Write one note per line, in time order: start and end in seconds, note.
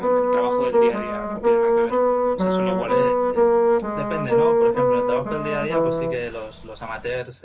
0.00 0.71 B3
0.71 0.92 A#3
0.92 1.39 G#3
1.42 1.89 A#3
1.89 2.36 B3
2.38 2.85 F#3
2.86 3.34 B3
3.35 3.81 A#3
3.81 4.28 G#3
4.28 4.74 A#3
4.74 5.21 B3
5.24 5.68 G#3
5.68 6.16 E3